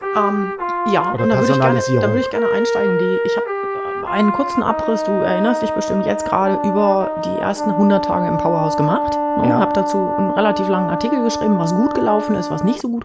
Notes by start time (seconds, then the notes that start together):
0.01 G4
0.59 F4
1.17 C5
2.33 A#4
3.46 G4
4.06 F4
4.68 D#4
6.42 D4
6.98 D#4
7.55 D4